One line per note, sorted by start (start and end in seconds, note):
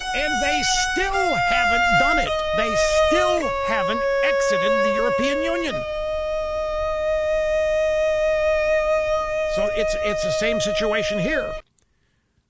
0.00 1.11 F#5
1.13 2.26 F5
2.26 3.39 D#5
3.41 5.67 C#5
5.69 11.60 D#5